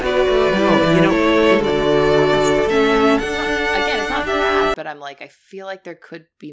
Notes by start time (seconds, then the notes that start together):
0.00 B3 F#4 B4 D5
0.28 A3
0.52 G3 E4
0.82 E3
1.09 A3 A4 C#5
1.59 D3 F#4 D5
2.66 A3 C#4 E5
3.18 D4 F#5
4.24 G4 E5